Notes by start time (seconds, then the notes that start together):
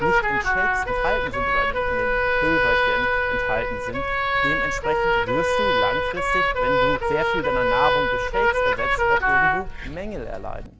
0.00 A#4
0.22 G#4
0.44 F#4
0.86 B4
1.32 C#5
1.74 B4
3.93 C#5
4.83 A#4
5.26 B4
6.15 C#5
6.55 B4
7.01 A#4
7.43 B4
8.32 A#4
8.53 B4
8.77 C#5
8.98 A#4
9.20 F#4